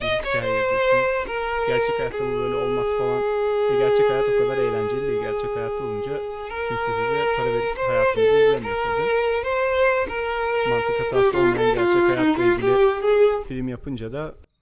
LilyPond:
\new Staff \with { instrumentName = "violin" } { \time 4/4 \tempo 4 = 143 dis''8 cis''8 c''2 ais'4~ | ais'4 gis'2.~ | gis'1~ | gis'2.~ gis'8 ais'8~ |
ais'2~ ais'8 c''4 a'8~ | a'8 ais'2 c''4. | ais'2~ ais'8 g'8 f'8 a'8 | f'4 dis'8 f'8 g'4 gis'4 | }